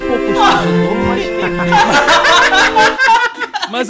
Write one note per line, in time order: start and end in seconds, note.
0.00 0.58 C4
0.00 0.58 E4
0.00 0.59 G4
0.00 1.74 C5
0.58 0.87 F3
0.58 2.36 F4
0.58 0.90 A4
0.87 1.17 G3
0.87 1.18 A#4
1.18 1.49 A3
1.18 2.06 C5
1.49 1.78 F3
1.78 2.38 A#3
1.78 2.38 D5
2.06 2.65 A#4
2.38 2.96 C4
2.38 2.96 D#4
2.38 2.96 D#5
2.66 2.96 A4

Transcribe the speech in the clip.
pouco constrangedor, mas. mas